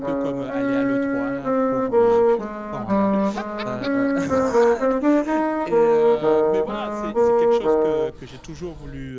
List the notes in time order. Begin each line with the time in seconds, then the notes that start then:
0.00 C#3
0.46 C#4
1.43 C4
1.90 A#3
2.37 G#3
2.87 G3
3.32 G#3
3.79 C#4
4.28 C4
4.51 A#3
4.79 C4
5.01 D4
5.25 D#4
5.69 A#3
6.21 D#3
6.66 G#3
7.13 A#3
7.62 D#3